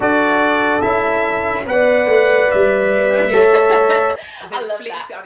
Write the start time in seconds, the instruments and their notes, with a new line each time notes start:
0.00 tuba D4, trombone F#4, horn A4, trumpet D5
0.81 tuba C#4, trombone E4, trumpet E5
1.66 tuba B3, trombone B4, horn D5, trumpet F#5
2.06 tuba A3
2.51 tuba G3, trumpet E5
3.32 tuba A3, trombone A4, horn C#5